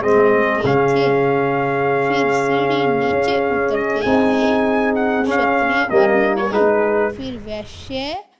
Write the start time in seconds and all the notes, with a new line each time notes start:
0.00 G#3 C4 G#4 D#5
0.64 C#3 C#4 F5
3.10 C#4
3.73 D#5
4.01 C4 D#4 G#5
4.95 F#5
5.25 C#4 F5
5.89 G3 A#3 A#4 D#5
6.36 C#5
6.50 G#3 D#4 G#4 B4